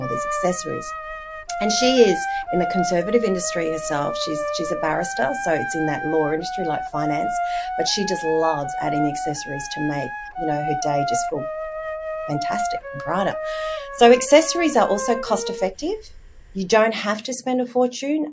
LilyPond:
\new Staff \with { instrumentName = "flute" } { \time 4/4 \tempo 4 = 122 d''4 dis''2 f''4 | g''4 f''4 dis''2 | d''2 g''2~ | g''4 fis''4 f''4. fis''8 |
gis''4. fis''8 f''8 fis''8 gis''4~ | gis''4 fis''4 f''4 dis''4~ | dis''4 f''4 cis''4 dis''4 | cis''8 c''8 cis''4 c''4 ais'4 | }